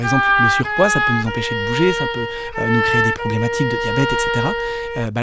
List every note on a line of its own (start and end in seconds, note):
0.02 0.63 G4
0.63 1.25 G#4
1.25 2.52 A#4
2.54 3.17 A4
3.18 5.07 A#4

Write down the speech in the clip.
exemple, le surpoids, ça peut nous empêcher de bouger, ça peut euh, nous créer des problématiques de diabète, etc. bah